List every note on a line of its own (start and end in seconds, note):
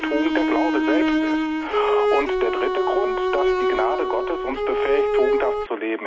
0.00 1.70 D#4
1.70 2.26 G#4
2.26 4.53 F#4
4.54 5.67 G#4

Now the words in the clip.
Tugend der Glaube selbst ist. Und der dritte Grund, dass die Gnade Gottes uns befähigt, tugendhaft zu leben.